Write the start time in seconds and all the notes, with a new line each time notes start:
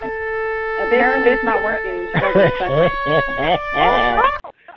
0.00 A4
2.19 B4
2.64 C#5
3.50 D5